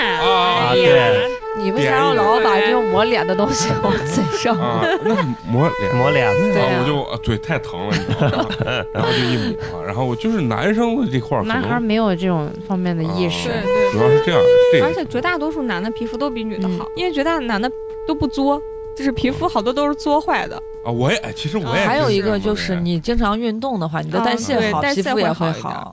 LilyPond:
\new Staff \with { instrumentName = "violin" } { \time 4/4 \tempo 4 = 86 ais'4 b'4 a'2~ | a'1 | b'2 a'2~ | a'1~ |
a'2.~ a'8 b'8 | a'8 b'4 a'2~ a'8~ | a'1~ | a'1 | }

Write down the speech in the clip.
啊哎呀，你为啥要老把这种抹脸的东西 往嘴上？啊，那是抹脸，抹脸的对啊我就呃嘴太疼了，你知道吗？然后就一抹，然后我就是男生的这块儿男孩没有这种方面的意识。啊对对主要是这样，这而且绝大多数男的皮肤都比女的嗯好，因为绝大男的都不作，就是皮肤好多都是作坏的。啊，我也哎其实我也还有一个就是。你经常运动的话，你的啊代谢好，代谢皮肤也会会好。